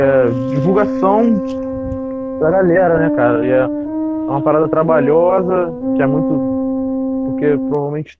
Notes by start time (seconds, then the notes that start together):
0.00 C4
2.92 D4
3.84 D#4
4.86 B3
5.81 C4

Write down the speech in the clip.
é divulgação da galera, né, cara? E é, é uma parada trabalhosa, que é muito. Porque provavelmente